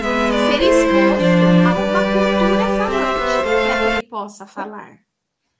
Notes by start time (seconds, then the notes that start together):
0.00 G#3 B3 B4 E5
0.30 D5
0.58 A3 E4 C5
0.90 G3
1.16 F3 D4 D5
1.73 G3 G4 B4
2.87 C4 C5 E5
3.18 B3
3.44 A3 A4 F5